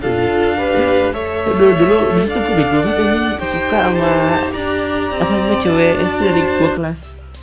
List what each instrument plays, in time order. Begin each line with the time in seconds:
0.00 cello D4, viola F4, violin A4 F5
0.56 viola G4, violin B4
1.12 cello A3, viola A4, violin C#5 E5
2.25 cello D4, violin D5 F5
2.83 violin F#5
3.38 cello D#4, viola G4, violin C5 G5
3.94 violin A5
4.52 cello D4, violin D5 A#5
5.11 cello C4
5.64 cello D4, viola F#4, violin A5
6.20 violin C5